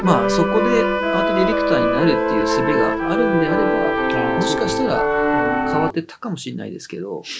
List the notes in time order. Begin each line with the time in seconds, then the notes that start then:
0.00 G3 G4 B4 D5
0.50 F4
0.98 G#3 E4 E5
1.51 D5
1.98 A3 C5
2.47 A4
2.97 E3 G4 B4
3.46 D3
3.95 C3 A4
4.92 D3 D4 F#4
5.43 C4